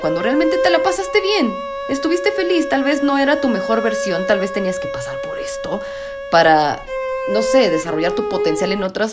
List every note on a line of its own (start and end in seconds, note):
0.00 0.98 C5
0.99 6.86 C#5
6.86 7.85 C5
7.86 8.84 G#4